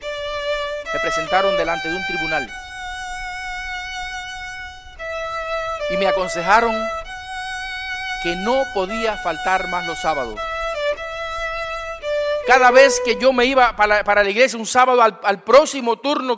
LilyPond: \new Staff \with { instrumentName = "violin" } { \time 4/4 \tempo 4 = 145 d''2 e''4 d''4 | g''2 fis''2~ | fis''1 | e''2 d''4 e''4~ |
e''4 fis''2.~ | fis''4. e''8 fis''2~ | fis''4 e''4 d''8 e''4.~ | e''4 d''4 b'2 | }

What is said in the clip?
me presentaron delante de un tribunal y me aconsejaron que no podía faltar más los sábados. Cada vez que yo me iba para, la iglesia un sábado al, al próximo turno